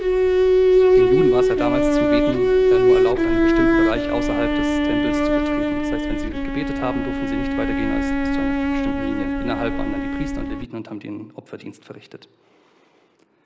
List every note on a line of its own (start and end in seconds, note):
0.00 1.57 F#4
1.57 2.34 D4
2.34 3.13 F#4
3.17 3.94 E4
3.94 6.31 D4
6.32 10.65 C#4